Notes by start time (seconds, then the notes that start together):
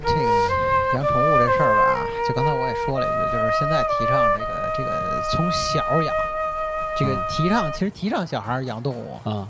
0.03 A#4
0.48 C5
1.01 D5
1.47 C5
1.94 A#4
2.93 D#5
3.88 D5
4.38 D#5